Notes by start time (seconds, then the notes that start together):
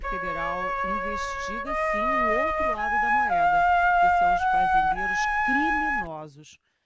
0.03 C#5
1.65 D#5
2.76 G#5
3.29 F5
4.38 F#5
4.94 G#5